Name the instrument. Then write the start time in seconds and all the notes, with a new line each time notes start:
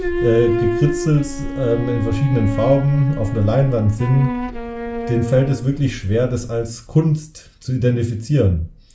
viola
0.00 F4
1.15 C#4
3.98 B3
4.54 A#3